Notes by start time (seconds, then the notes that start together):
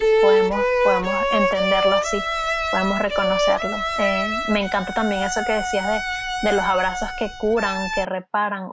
0.00 A4
0.51 B4
1.04 C#5
1.54 D5
2.03 E5
3.10 D5
3.57 E5
4.61 F#5
7.56 A5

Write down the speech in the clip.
podemos, podemos entenderlo así podemos reconocerlo. Eh, me encanta también eso que decías de, de los abrazos que curan, que reparan.